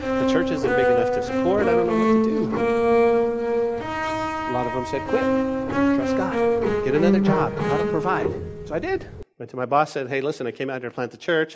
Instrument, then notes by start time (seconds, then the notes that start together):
double bass
0.00 C4
0.66 B3
1.27 C4
1.60 A#3
1.89 A3
2.56 A#3
3.80 D#4
5.06 C4
5.71 C#4
6.00 C4
6.31 A#3
6.65 G#3
6.97 G3
7.27 D#3
7.60 G#3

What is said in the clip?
The church isn't big enough to support. I don't know what to do. A lot of them said, quit. Trust God. Get another job. God will provide. So I did. Went to my boss, said, Hey, listen, I came out here to plant the church.